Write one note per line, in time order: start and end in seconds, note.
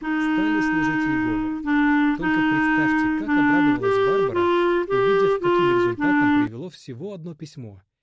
0.01 1.63 D#4
1.63 2.17 D4
2.19 3.24 D#4
3.24 3.78 D4
3.79 4.31 G4
4.31 4.85 F4
4.87 5.40 G4
5.40 5.94 F4
5.97 6.47 D4